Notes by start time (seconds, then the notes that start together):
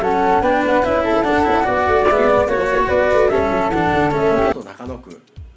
0.00 F#3 C#4 A4 F#5
0.41 B3 D4 B4 G5
0.66 F#5
0.84 C#4 E4 E5
1.03 A4
1.22 D4 F#5
1.42 C#4 E4
1.63 B3 F#4 D5
1.87 A3
2.06 G#3 B3 E5
2.28 D5
2.46 A#3 F#4 C#5
2.88 B3 B4 D5
3.12 A3
3.29 G3 C#4 A4 E5
3.51 F#3
3.69 E3 D4 F#5
3.92 D3
4.11 A3 C#4 E5
4.35 G4